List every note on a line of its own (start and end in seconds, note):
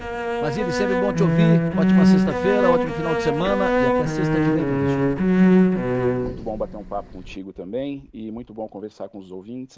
0.00 0.57 A#3
0.57 1.14 B3
1.14 1.72 E3
1.73 2.30 F#3
2.31 2.87 B3
2.87 3.45 A#3
3.47 4.05 B3
4.05 4.59 D#3
4.59 5.16 C#3
5.18 5.75 F#3
5.75 6.33 B2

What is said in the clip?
Mazili, sempre bom te ouvir. Ótima sexta-feira, ótimo final de semana e até sexta que vem, professor. Muito bom bater um papo contigo também e muito bom conversar com os ouvintes.